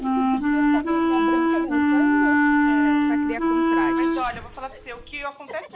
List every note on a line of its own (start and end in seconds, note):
0.00 0.40 C4
0.40 0.82 D4
0.83 1.67 E4
1.67 3.36 D4
3.37 4.22 E4